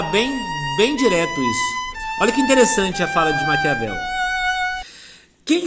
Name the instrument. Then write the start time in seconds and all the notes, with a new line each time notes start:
violin
0.00 A#5
0.97 B5
1.94 A5
2.91 G5
3.86 F#5